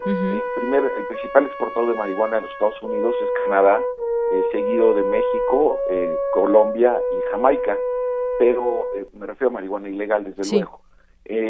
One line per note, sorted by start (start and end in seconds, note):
0.00 1.12 B4
1.12 2.82 C#5
2.84 3.97 B4
3.97 4.53 A#4
4.53 5.66 B4
5.66 6.79 C#5
6.81 9.07 B4